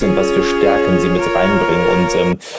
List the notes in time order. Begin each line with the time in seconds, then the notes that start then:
0.00 C#4 F4 G#4 C#5
1.16 A#3 A#4